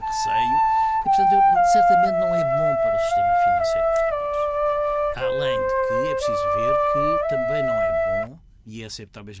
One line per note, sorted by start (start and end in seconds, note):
0.00 1.03 A5
1.05 1.55 G5
1.55 2.05 F5
2.05 3.09 E5
3.09 3.59 F5
3.59 4.11 E5
4.11 5.14 D5
5.19 6.21 C5
6.21 7.22 D5
7.22 8.25 E5